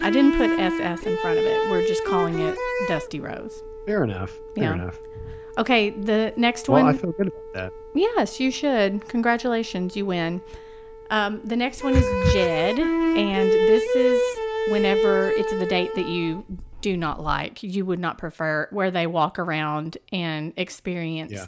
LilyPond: \new Staff \with { instrumentName = "violin" } { \time 4/4 \tempo 4 = 117 e'2 a'2 | g'8 fis'8 b'4 a'2~ | a'1~ | a'1~ |
a'1~ | a'2. b'4~ | b'4 e'4 a'4 b'4 | a'1 | }